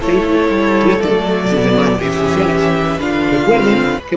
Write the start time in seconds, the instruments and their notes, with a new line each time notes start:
0.00 cello A3, viola E4, violin A4 C#5
0.49 cello G3
0.99 cello F#3, viola A3, violin D5
1.49 viola B3
1.97 cello E3, viola C#4, violin G4 E5
3.00 cello D3, viola D4, violin F4 F5
3.49 viola C4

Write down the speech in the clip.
Facebook, Twitter y sus demás redes sociales. Recuerden que